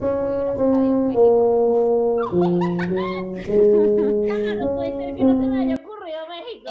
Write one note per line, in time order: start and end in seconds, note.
0.01 0.57 C#4
0.57 1.14 C4
1.14 2.29 A#3
2.31 2.88 F3
2.88 3.46 F#3
3.47 4.60 G#3
4.60 5.18 C#4
5.19 5.76 C4